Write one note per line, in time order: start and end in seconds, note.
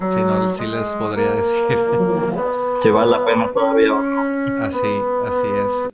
0.00 0.57 F#3
0.57 1.15 G#3
1.15 2.32 A#3
2.35 3.53 B3
3.55 4.72 C#4
4.72 5.89 B3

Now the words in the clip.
si no, sí les podría decir. Si vale la pena todavía o no. Así, así es.